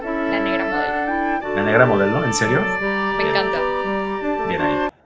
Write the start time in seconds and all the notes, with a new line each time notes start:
0.00 C#4 E4 A4 E5
0.70 D4 F#5
1.06 E4 G5
1.40 D3 F#4 D5 A5
1.75 G4
2.09 A4
2.45 F#3
2.79 G3 G4 A#5
3.16 A3
3.52 B3
3.83 G3
4.21 D4 A5
4.37 A3
4.54 D4 F#4 C5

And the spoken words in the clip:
La negra modelo. ¿La negra modelo? ¿En serio? Me encanta. Bien ahí.